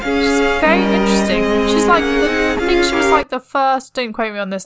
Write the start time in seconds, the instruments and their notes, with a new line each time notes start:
0.00 viola C#4, cello C#4, violin G#4 F5
0.61 cello G3, violin A#4 D#5
1.27 cello G#3, viola C4, violin G#4
1.93 cello A#3, viola C#4, violin F#5
2.25 cello C4, viola D#4
2.58 cello C#4, viola F4, violin F5
2.91 viola G4, violin A#4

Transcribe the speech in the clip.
She's very interesting. She's like the I think she was like the first don't quote me on this,